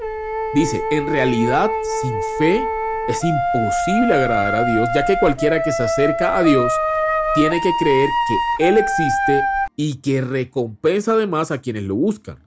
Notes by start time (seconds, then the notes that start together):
0.00 A4
3.20 F5
5.36 E5
6.43 D#5
7.50 A#5
8.60 G5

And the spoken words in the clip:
Dice, en realidad, sin fe es imposible agradar a Dios, ya que cualquiera que se acerca a Dios tiene que creer que Él existe y que recompensa además a quienes lo buscan.